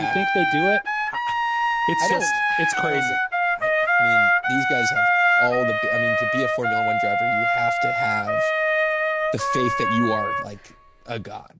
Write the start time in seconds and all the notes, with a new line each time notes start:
0.00 G5
0.84 G#5
1.13 A#5
2.20 G#5
2.73 F#5
3.31 F5
3.60 D#5
3.86 F5
4.43 F#5
4.94 F5
5.50 D#5
6.63 F5
8.26 D#5
9.38 C#5